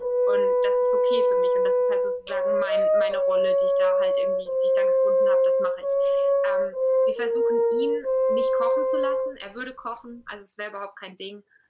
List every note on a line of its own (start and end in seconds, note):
0.00 2.24 B4
2.26 2.67 C#5
2.67 3.10 D#5
3.10 4.45 C#5
4.45 5.79 C5
5.79 6.69 C#5
6.72 7.15 C5
7.15 8.03 A#4
8.03 9.37 C5